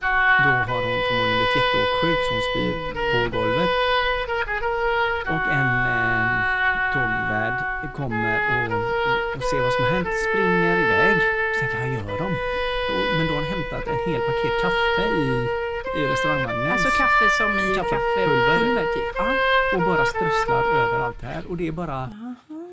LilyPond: \new Staff \with { instrumentName = "oboe" } { \time 4/4 \tempo 4 = 91 fis'4 b'2.~ | b'8 ais'8 b'4. ais'16 gis'16 ais'4 | fis'1~ | fis'16 gis'4 ais'4 b'4 a'8.~ |
a'2~ a'16 b'4.~ b'16~ | b'4 ais'2. | c''4 d''2 ais'4~ | ais'4 c''4 ais'8 a'8 ais'4 | }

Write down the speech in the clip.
då har hon förmodligen blivit jätteåksjuk så hon spyr på golvet. Och en eh, tågvärd kommer och, och ser vad som har hänt, springer iväg. Och tänker vad gör de? Och, men då har han hämtat en hel paket kaffe i, i restaurangvagnen. Alltså kaffe som i Kaffepulver. kaffepulver typ. Ja. och bara strösslar över allt det här och det är bara